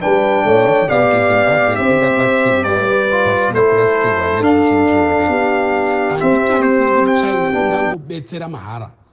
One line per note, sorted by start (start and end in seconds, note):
0.00 0.43 G3
0.00 0.87 D4
0.00 0.45 B4
0.00 0.89 G5
0.43 0.87 A3
0.43 0.89 C#5
0.87 1.78 B3
0.87 3.08 G4
0.87 1.77 D5
0.87 1.75 F5
1.75 2.66 C4
1.75 2.66 C5
1.75 2.63 E5
2.63 3.52 G3
2.63 3.54 B4
2.63 3.51 D5
3.11 3.54 F4
3.52 4.40 A3
3.52 4.41 E4
3.52 5.28 A4
3.52 4.42 C5
4.40 5.28 D4
4.40 6.18 D4
4.40 6.19 F5
5.28 6.16 B3
5.28 7.93 G4
6.19 7.51 C4
6.19 7.53 C4
6.19 6.62 E5
6.62 7.06 C5
7.06 7.94 G5
7.51 7.94 B3
7.51 7.94 D4